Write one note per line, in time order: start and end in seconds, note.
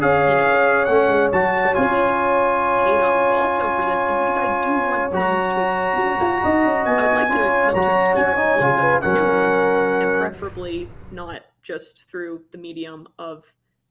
0.00 0.88 C#4
0.00 0.87 G#4
0.00 6.42 C#5
0.00 0.84 F5
0.84 1.08 A3
0.84 1.32 C#4
0.84 1.28 F#5
1.08 1.30 G#3
1.32 1.75 F#3
1.32 1.74 F#4
1.32 1.74 A5
1.74 5.11 C#4
1.74 5.11 F4
1.74 5.11 G#5
5.11 5.96 F#3
5.11 7.29 F#4
5.11 6.85 A#5
5.96 6.18 F#4
6.20 6.42 F4
6.42 6.64 D#4
6.42 7.29 D#5
6.64 6.85 C#4
6.85 7.29 B3
6.85 7.72 G#5
7.29 7.72 C#4
7.29 7.72 F4
7.29 8.80 C#5
7.73 8.16 F#3
7.73 8.36 F#4
7.73 8.15 A#5
8.15 8.59 C#4
8.15 9.01 G#5
8.36 8.58 D#4
8.59 9.03 C#3
8.59 9.02 F4
8.80 9.02 B4
9.01 10.35 F#3
9.01 10.33 C#4
9.01 10.33 A#4
9.01 10.31 F#5